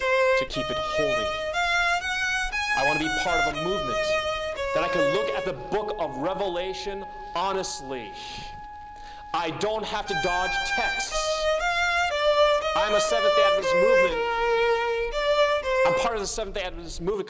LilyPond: \new Staff \with { instrumentName = "violin" } { \time 4/4 \tempo 4 = 119 c''4 dis''2 f''4 | fis''4 gis''4 fis''8 f''8 dis''4~ | dis''4 cis''2 gis''4~ | gis''1~ |
gis''1 | g''2 dis''4 f''4 | d''4 dis''4 d''4 c''4 | ais'2 d''4 c''4 | }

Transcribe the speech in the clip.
to keep it holy. I want to be part of a movement that I can look at the book of Revelation honestly. I don't have to dodge texts. I'm a Seventh day Adventist movement. I'm part of the Seventh day Adventist movement